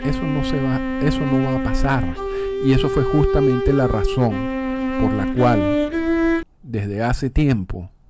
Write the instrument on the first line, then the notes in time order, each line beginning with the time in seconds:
viola
0.00 C4
2.16 G4
4.29 C4
5.37 D4
5.91 E4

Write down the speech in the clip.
Eso no se va, eso no va a pasar. Y eso fue justamente la razón por la cual desde hace tiempo,